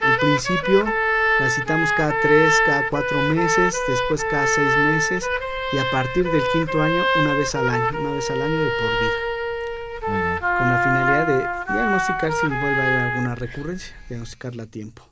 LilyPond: \new Staff \with { instrumentName = "oboe" } { \time 4/4 \tempo 4 = 144 a'8 b'8 cis''8 b'8 a'2 | gis'4 a'2 b'4 | a'4 b'4 a'2~ | a'8 b'8 c''2 b'4 |
c''2 ais'8 a'8 ais'4~ | ais'1 | a'4 f'2. | fis'4. ais'8 gis'2 | }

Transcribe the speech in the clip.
Al principio las citamos cada tres, cada cuatro meses, después cada seis meses y a partir del quinto año una vez al año, una vez al año de por vida. Muy bien. Con la finalidad de diagnosticar si vuelve a haber alguna recurrencia, diagnosticarla a tiempo.